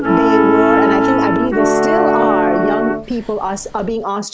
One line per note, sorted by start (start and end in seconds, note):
0.00 1.52 A2
0.00 1.50 C#4
0.00 1.51 E4
0.00 1.51 A4
1.51 3.02 D3
1.51 3.04 A3
1.51 3.02 D4
1.51 3.01 F#4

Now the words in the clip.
They were, and I think, I believe they still are, young people are, are being asked